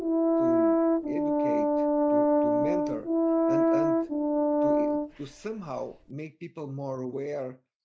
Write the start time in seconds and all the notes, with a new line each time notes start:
0.00 E4
1.03 D4
3.04 E4
4.09 D4